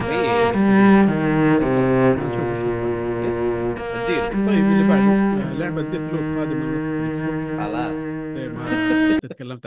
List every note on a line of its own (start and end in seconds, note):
0.00 0.54 A#3
0.54 1.07 G3
1.07 1.61 D#3
1.61 2.15 C3
2.16 3.77 A#2
3.77 4.31 A#3
4.33 5.41 G3
5.42 8.66 D#3
8.66 9.19 D#4